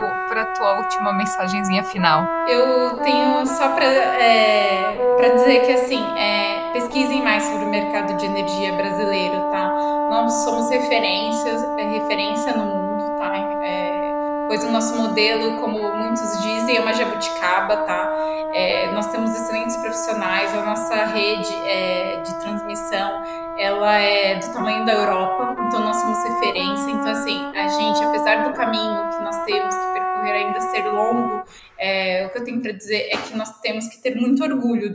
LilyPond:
\new Staff \with { instrumentName = "trombone" } { \time 4/4 \tempo 4 = 61 fis'2 e'4 d'8 e'8 | fis'4 b4 e'4 d'4~ | d'1~ | d'1 |
e'2 dis'4 e'4~ | e'1~ | e'4 fis'4 f'4 cis'4 | d'4 e'4 fis'2 | }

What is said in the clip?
para a tua última mensagenzinha final. Eu tenho só para é, dizer que assim, é, pesquisem mais sobre o mercado de energia brasileiro, tá? Nós somos referências, é, referência no mundo, tá? É, pois o nosso modelo, como muitos dizem, é uma jabuticaba, tá? É, nós temos excelentes profissionais, a nossa rede é, de transmissão ela é do tamanho da Europa, então nós somos referência. Então, assim, a gente, apesar do caminho que nós temos que percorrer ainda ser longo, é, o que eu tenho para dizer é que nós temos que ter muito orgulho